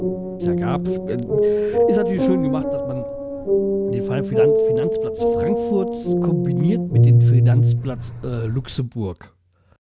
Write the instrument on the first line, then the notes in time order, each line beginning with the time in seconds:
tuba
0.00 F#3
0.40 F3
0.83 F#3
1.28 G#3
1.73 A#3
2.17 C4
2.60 C#4
3.45 G3
4.32 A3
5.18 A#3
6.04 F3
6.92 A#2